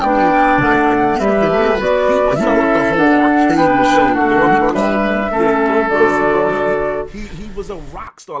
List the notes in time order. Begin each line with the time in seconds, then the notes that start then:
0.00 B3 D4 D5 G5
0.60 A3 F#5
1.18 G3 G4 B4 E5
1.51 A3
1.77 B3 F#4 D5
2.35 C#4 E4 A4 E5
2.96 D4 F#5
3.55 B3 B4 G5
4.13 A3 F#4 F#5
4.73 G3 B4 E5
5.30 A3 C#4 A4
5.89 D3 F#4 D5